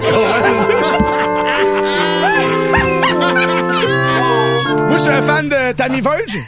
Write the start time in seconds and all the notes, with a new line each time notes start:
0.00 A3 E4 A4 C5
0.40 G3
0.76 F#3 D4
1.53 G3 G4 B4
1.94 F3
2.30 E3 C4 C5
3.07 F3 F4 A4
3.83 C3 E4 G4
4.25 A#3
4.62 D3 A3 D4 F4